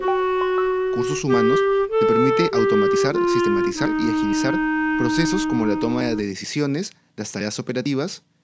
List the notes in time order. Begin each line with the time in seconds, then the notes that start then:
0.00 F#4
1.27 G4
1.88 A4
2.51 G4
3.11 F4
3.73 D#4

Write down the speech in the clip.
Recursos humanos te permite automatizar, sistematizar y agilizar procesos como la toma de decisiones, las tareas operativas